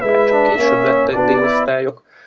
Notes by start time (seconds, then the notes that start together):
0.00 G#3 E4 B4 E5
0.31 D4
0.56 A#3 C#4 C#5
1.12 B3 D4 F#4 D5
1.38 E4 B4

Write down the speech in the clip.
már csak később lettek D osztályok.